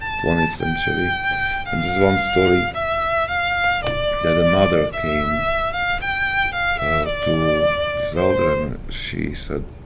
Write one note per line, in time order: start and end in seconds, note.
0.00 0.54 A5
0.59 1.65 G5
1.65 2.73 F5
2.74 3.28 E5
3.28 3.82 F5
3.82 4.90 D5
4.93 5.72 E5
5.72 6.00 F5
6.01 6.52 G5
6.52 6.78 F5
6.78 7.05 E5
7.05 8.13 D5
8.15 8.69 C5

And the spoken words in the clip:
20th century, and there's one story that a mother came uh, to this elder and she said,